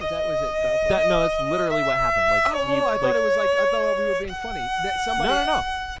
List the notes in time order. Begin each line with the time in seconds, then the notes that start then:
0.00 D#5
1.70 E5
2.52 C#5
4.29 F#5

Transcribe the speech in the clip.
Is that was it foul play? That no, that's literally what happened. Like, oh, he, oh, I like, thought it was like I thought we were being funny. That somebody. no, no, no.